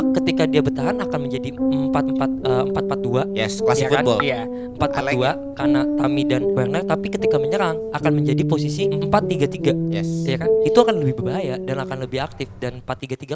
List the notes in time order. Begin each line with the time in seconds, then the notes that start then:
0.00 C4
0.78 B3
1.58 C4
2.42 G3
3.58 A3
3.97 B3
4.79 C#4
5.60 D4
6.39 G3
7.19 A3
8.00 D3
8.77 G3
9.19 F#3
9.59 E3
10.42 A3
11.19 F#3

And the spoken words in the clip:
ketika dia bertahan akan menjadi 4-4 eh, 4-4-2. Yes, klasik Iya kan? football. Iya, 4-4-2 karena Tami dan Werner tapi ketika menyerang akan menjadi posisi 4-3-3. Yes. Iya kan? Itu akan lebih berbahaya dan akan lebih aktif dan 4-3-3